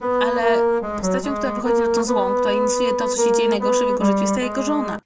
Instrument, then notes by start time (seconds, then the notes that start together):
bassoon
0.00 B3
0.41 A#3
0.81 G#3
1.01 F#3
1.22 G#3
1.63 A#3
2.06 B3
3.16 A#3
3.59 B3
3.98 G3
4.39 G#3